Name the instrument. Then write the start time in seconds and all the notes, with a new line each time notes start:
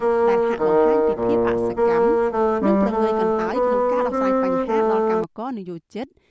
bassoon
0.00 A#3
0.57 D#3
1.15 A#2
1.76 A#3
2.31 A3
2.61 G3
2.90 A3
3.53 B3
4.10 C4
4.66 A3